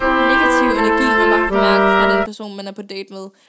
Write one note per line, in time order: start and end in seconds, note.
0.00 0.33 C4
0.00 1.15 E4
0.00 0.74 G4
0.00 1.52 C5
0.40 0.76 B3
0.76 1.49 A3
0.76 1.52 A4
1.15 1.48 F4
1.48 2.25 G3
1.48 2.24 G4
1.48 2.26 A#4
1.48 2.26 E5